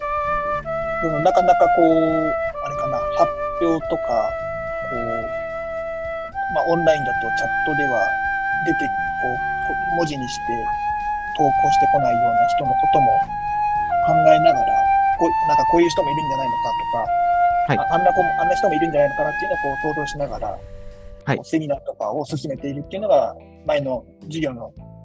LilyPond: \new Staff \with { instrumentName = "flute" } { \time 4/4 \tempo 4 = 95 d''4 e''4 f''4 e''4 | d''2 e''2~ | e''2 g''2~ | g''1 |
gis''2 g''4 f''4 | g''4 gis''4 f''4 g''4 | a''4 ais''2 f''4 | g''2 gis''2 | }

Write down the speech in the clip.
そのなかなかこう、あれかな、発表とか、こう、まあ、オンラインだとチャットでは出て、こう、こ文字にして投稿してこないような人のことも考えながら、こう、なんかこういう人もいるんじゃないのかとか、はいああんな子も、あんな人もいるんじゃないのかなっていうのをこう想像しながら、はいセミナーとかを進めているっていうのが、前の授業の